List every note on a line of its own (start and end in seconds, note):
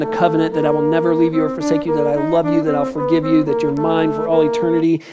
0.00 0.51 A3
0.51 1.31 A#3
1.31 1.58 C4
1.58 1.85 D4
1.86 2.13 A#3
2.14 2.41 D#4
2.42 2.65 D4
2.65 2.91 C4
2.96 3.21 B3
3.21 3.45 C4
3.45 3.72 A#3
3.76 4.29 A3
4.30 4.83 A#3